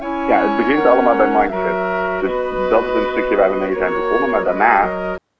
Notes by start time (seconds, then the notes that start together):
0.00 C#4 E4 C#5 G#5
0.75 A#3 C#4 F#5
1.48 F#3 F#4 A#4 E5
2.23 B3 B4 D#5
3.69 A#3 C#5
4.43 G#3 B4 D#5
4.81 F#3 A#4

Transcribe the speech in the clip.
Ja, het begint allemaal bij mindset. Dus dat is een stukje waar we mee zijn begonnen. Maar daarna